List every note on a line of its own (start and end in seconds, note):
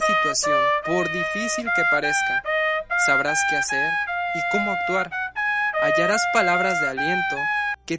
0.00 0.38 D#5
0.42 0.82 D5
0.82 1.64 D#5
1.65 2.02 F5
2.02 2.43 G5
2.44 2.85 D#5
2.89 3.26 F5
3.26 3.67 G5
3.67 4.06 G#5
4.06 5.08 F5
5.10 5.31 F#5
5.35 5.73 G#5
5.73 6.12 D#5
6.12 6.94 F5
6.96 7.36 G5
7.36 7.74 G#5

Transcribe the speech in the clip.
situación, por difícil que parezca. Sabrás qué hacer y cómo actuar. Hallarás palabras de aliento que